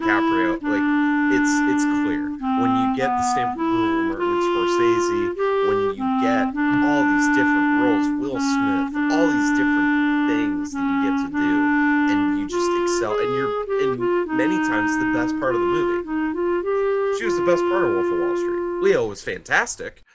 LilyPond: \new Staff \with { instrumentName = "clarinet" } { \time 4/4 \tempo 4 = 101 e'4 d'2. | c'4 b4 e'4 f'4~ | f'4 g'4 c'4 d'4~ | d'2 cis'4 d'4~ |
d'2 cis'4 d'4~ | d'4 f'4 gis'4 g'8 f'8 | dis'2 f'4 dis'8 f'8 | g'4 f'2. | }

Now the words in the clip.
DiCaprio. Like it's it's clear when you get the stamp of approval from Martin Scorsese, when you get all these different roles, Will Smith, all these different things that you get to do, and you just excel, and you're in many times the best part of the movie. She was the best part of Wolf of Wall Street. Leo was fantastic.